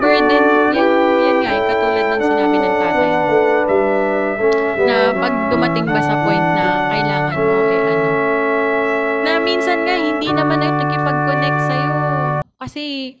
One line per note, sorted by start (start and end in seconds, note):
0.00 0.73 D4
0.00 0.75 F#4
0.00 0.72 A4
0.00 0.73 D5
0.72 1.46 E4
0.72 1.47 G4
0.72 1.45 B4
0.72 2.19 G5
1.47 2.20 C#4
1.47 2.19 E4
1.47 2.94 A4
2.19 4.39 D4
2.19 2.56 D4
2.19 3.66 F#5
2.57 2.94 C#4
2.94 3.27 B3
2.94 4.40 B4
3.27 3.64 A3
3.67 4.38 G3
3.67 5.86 E5
4.38 4.74 A3
4.38 4.77 C#4
4.38 12.42 A4
4.76 5.12 G3
4.76 5.13 B3
5.12 5.49 F#3
5.12 5.86 C#4
5.51 5.86 E3
5.86 6.21 D3
5.86 7.32 D4
5.86 7.31 F#5
6.21 6.58 E3
6.61 6.95 F#3
6.95 7.32 D3
7.31 10.26 A3
7.31 10.25 C#4
7.31 10.23 E5
10.26 12.42 D3
10.26 12.42 F#4
10.26 12.42 D5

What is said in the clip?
burden, yung, yan nga, yung katulad ng sinabi ng tatay mo. Na pag dumating ba sa point na kailangan mo, eh ano, na minsan nga hindi naman nakikipag-connect sa'yo kasi